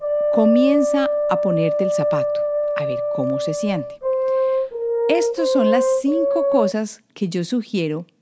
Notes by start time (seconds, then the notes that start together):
0.00 D5
4.01 C5
4.71 A#4
5.36 C5
6.05 C#5